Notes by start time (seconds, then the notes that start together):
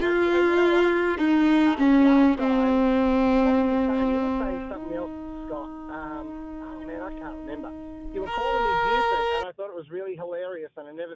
0.00 F4
1.18 D#4
1.78 C#4
2.39 C4
4.73 D#4
8.26 A#4